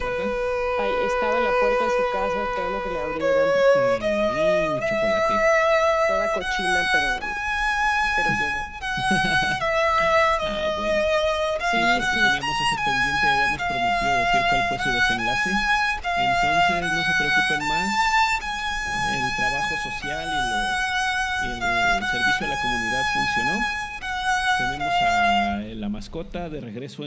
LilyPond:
\new Staff \with { instrumentName = "violin" } { \time 4/4 \tempo 4 = 75 b'1 | cis''4 dis''4 e''2 | fis''4 gis''2 fis''4 | e''4 dis''4. f''8 fis''8 ais''8 |
gis''4 f''4. fis''8 gis''4 | f''4 fis''4 a''4 gis''4~ | gis''4 fis''2 f''8 fis''8 | gis''2 fis''4 f''4 | }